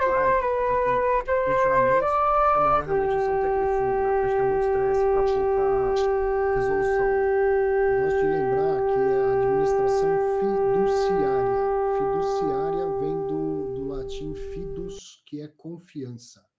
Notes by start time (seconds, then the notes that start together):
0.00 C5
0.41 B4
1.27 C5
2.01 D5
2.85 G4